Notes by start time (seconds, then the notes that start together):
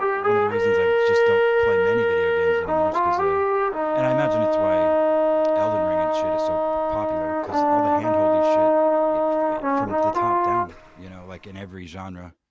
0.00 G4
0.23 G#4
0.51 A#4
2.67 D#4
2.93 F4
3.18 G4
3.73 D#4
7.52 D4
8.02 D#4
9.61 C#4
9.88 D#4
10.14 F4